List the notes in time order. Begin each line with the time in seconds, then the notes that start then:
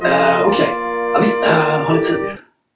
0.00 F3 F4 A4 D#5
0.47 A#3 A#4 D5
1.88 A3 G4
2.14 G3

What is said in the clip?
Uh, Okej. Ja, visst, eh, har ni tid?